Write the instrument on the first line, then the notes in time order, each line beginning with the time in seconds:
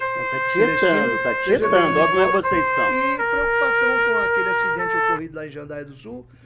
trumpet
0.00 C5
1.61 C#5
2.43 C5
3.18 A#4
4.78 A4